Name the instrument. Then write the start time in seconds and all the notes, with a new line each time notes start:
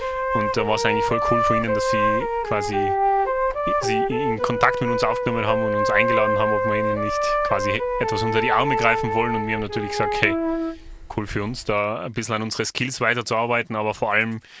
flute
0.00 C5
0.55 A#4
1.09 D5
1.66 C5
2.20 A#4
2.43 G#4
2.71 G4
3.26 C5
3.54 D5
3.82 G4
4.09 A4
4.37 B4
5.46 C5
6.95 D5
7.49 C5
7.78 B4
8.02 A4
9.69 G#4
10.22 E4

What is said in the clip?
Und da war es eigentlich voll cool von Ihnen, dass Sie quasi sie in Kontakt mit uns aufgenommen haben und uns eingeladen haben, ob wir ihnen nicht quasi etwas unter die Arme greifen wollen. Und wir haben natürlich gesagt, hey, cool für uns, da ein bisschen an unsere Skills weiterzuarbeiten, aber vor allem,